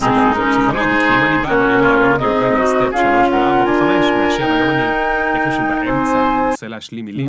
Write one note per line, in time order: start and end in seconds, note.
0.00 1.43 G#3
0.00 0.36 C4
0.00 0.73 D#4
0.00 0.34 G#4
0.34 0.73 C#4
0.34 0.70 A#4
0.73 1.45 D#4
0.73 1.47 G#4
0.73 1.46 C5
1.45 2.20 A#3
1.45 2.18 C#4
1.45 1.82 F#4
1.45 2.17 C#5
1.82 2.19 F4
2.17 2.92 C4
2.17 2.91 D#4
2.17 2.55 G#4
2.17 2.90 D#5
2.57 2.93 F#4
2.91 3.65 C#4
2.91 4.39 F4
2.91 3.27 G#4
2.91 3.29 F5
3.30 5.85 A#4
3.30 3.65 F#5
3.65 4.38 D4
3.65 4.38 G#5
4.39 6.55 D#4
4.39 5.85 D#4
4.39 5.86 G5
5.85 6.55 C4
5.85 6.55 C5
5.85 6.55 G#5